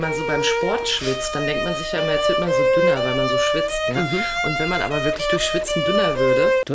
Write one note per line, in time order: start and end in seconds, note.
0.01 0.99 A#4
1.01 1.97 D#5
1.97 2.46 D5
2.47 2.96 C5
2.96 3.68 D5
3.68 3.93 D#5
3.94 4.90 F5
4.90 5.15 D#5
5.18 5.38 D5
5.38 5.62 D#5
5.67 6.15 D5
6.15 6.63 C5